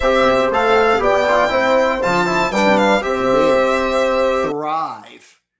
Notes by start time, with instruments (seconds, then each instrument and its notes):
0.00 bassoon C4, trombone G4, horn C5, violin E5
0.50 bassoon A3, trombone A4, violin F5
0.98 bassoon B3, trombone G4, horn D5, violin G5
1.28 trombone F4
1.49 bassoon C4, trombone E4, horn C5
2.02 bassoon F3, trombone F4, violin A5
2.26 trombone E4
2.51 bassoon G3, trombone D4, horn B4, violin G5
2.77 violin F5
3.01 bassoon C4, trombone G4, horn C5, violin E5